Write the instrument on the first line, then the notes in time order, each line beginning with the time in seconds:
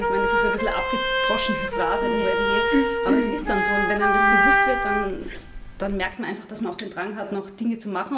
oboe
0.00 A#4
0.57 C5
1.71 A#4
3.45 G#4
3.99 G4